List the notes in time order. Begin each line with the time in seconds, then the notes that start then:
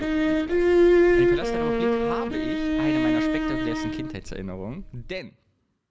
0.00 D#4
0.49 F4
1.41 A#3
2.30 D#4